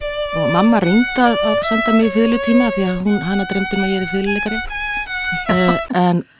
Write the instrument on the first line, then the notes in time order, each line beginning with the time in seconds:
violin
0.00 D5
0.81 F#5
1.24 D5
1.62 E5
2.02 C#5
3.06 F#5
4.26 G#5
4.46 F#5
4.69 G#5
5.06 F#5
5.45 E5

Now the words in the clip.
og mamma reynda að senda mig í fylgjutíma því að hún, hana dremdi mig að ég er fylgjuleikari uh, en